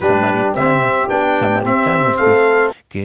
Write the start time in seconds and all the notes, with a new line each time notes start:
0.00 G3 D4 G4 B4
0.54 C4 E5
1.08 B3 D4 G5
1.63 C4 E5
2.16 A3 A4 F5